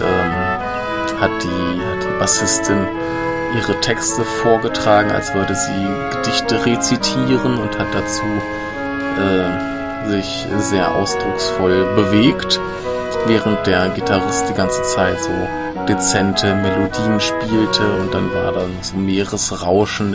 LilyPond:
<<
  \new Staff \with { instrumentName = "flute" } { \time 4/4 \tempo 4 = 103 e''4 dis''4 cis''4. d''8 | e''4 b'2 cis''4 | dis''4 f''2. | dis''8 cis''8 c''2 cis''4 |
e''2 gis''4 fis''8 e''8 | dis''4 cis''4 dis''4 e''4 | fis''4 dis''4 gis''4 fis''4 | e''4 dis''4 cis''4 b'4 | }
  \new Staff \with { instrumentName = "oboe" } { \time 4/4 gis'8 a'8 b'4 cis''8 b'8 a'4~ | a'4 gis'2 a'4 | gis'2 cis''4. c''8 | ais'4 gis'2.~ |
gis'2 cis''2 | b'4 ais'4 b'2 | cis''4 b'2 ais'4 | gis'4 fis'8 gis'8 ais'4 b'4 | }
  \new Staff \with { instrumentName = "clarinet" } { \time 4/4 b4. e'4. fis'4 | e'1 | dis'4 cis'4 gis'4 cis'4 | dis'2. cis'4~ |
cis'2 e'4 fis'4~ | fis'2. gis'4 | cis'4 fis'4 e'8 dis'8 cis'4 | b8 cis'8 dis'8 e'8 fis'2 | }
  \new Staff \with { instrumentName = "bassoon" } { \time 4/4 e8 fis8 gis4 a8 gis8 fis4 | cis8 d8 e2 a4 | c'4 cis'4. c'8 ais8 gis8 | g4 gis4 gis,4 cis4~ |
cis2 cis'8 b8 ais4 | b4 fis4 b8 ais8 gis4 | ais4 b4 e4 fis4 | gis8 ais8 b4 fis4 b,4 | }
>>